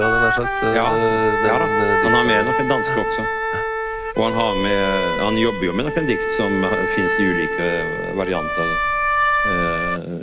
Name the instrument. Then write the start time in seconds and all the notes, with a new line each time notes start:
oboe
0.00 F#4
0.42 G4
0.83 A4
4.14 B4
5.85 A4
8.33 D5